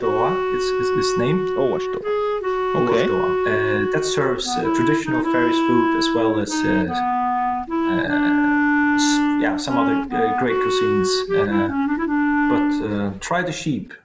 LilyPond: \new Staff \with { instrumentName = "clarinet" } { \time 4/4 \tempo 4 = 149 fis'1~ | fis'4 gis'4 fis'2~ | fis'2. b8 e'8~ | e'8 dis'8 e'2. |
dis'4 b2 e'4 | d'1 | cis'4 b4 fis'2 | g'8 e'8 cis'8 d'16 e'16 d'2 | }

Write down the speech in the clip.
it's, it's, it's named. Okay. Uh, that serves uh, traditional Faroese food as well as uh, uh yeah some other uh, great cuisines. Uh, but try the sheep.